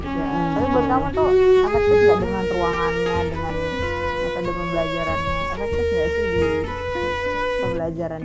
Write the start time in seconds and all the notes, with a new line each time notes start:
0.04 C#4
1.14 F#4
1.67 G#4
2.22 A#4
3.34 B4
4.44 C#5
5.57 A#4
6.66 B4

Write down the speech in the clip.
Mm, tapi buat betul. kamu tuh efektif nggak dengan ruangannya dengan metode pembelajarannya? Efektif nggak sih di pembelajaran